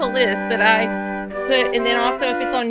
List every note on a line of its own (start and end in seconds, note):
0.00 1.30 G3
0.00 1.33 D4
0.00 1.30 B4
0.00 1.28 G5
1.28 1.76 B3
1.28 2.20 G4
1.28 1.72 D5
1.28 1.75 D5
1.76 2.19 C4
1.76 2.17 C5
1.76 2.18 E5
2.17 2.60 D4
2.17 2.60 F4
2.17 2.60 B4
2.17 2.60 F5